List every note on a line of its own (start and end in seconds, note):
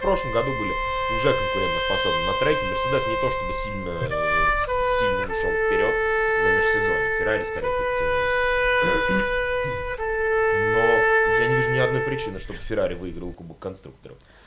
0.00 4.10 C5
4.10 4.67 D5
4.67 5.26 B4
5.28 7.61 A4
7.61 9.97 B4
9.98 12.33 A4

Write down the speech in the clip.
прошлом году были уже конкурентоспособны на треке. Мерседес не то чтобы сильно, сильно ушел вперед за межсезонье. Феррари скорее подтянулись. Но я не вижу ни одной причины, чтобы Феррари выиграл Кубок конструкторов